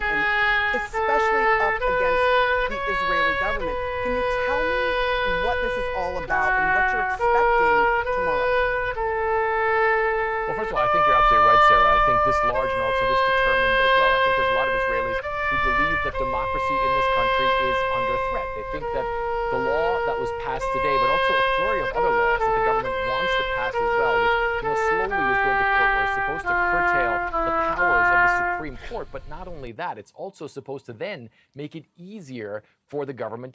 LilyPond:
\new Staff \with { instrumentName = "oboe" } { \time 4/4 \tempo 4 = 67 gis'4 a'4 b'4 cis''4 | b'2. fis'4 | ais'4 b'4 a'2 | d''2 c''2~ |
c''4 d''4 c''2~ | c''4 ais'2 c''4~ | c''8 ais'8 a'8 c''4 ais'4 a'8 | g'4. f'4 e'8 f'4 | }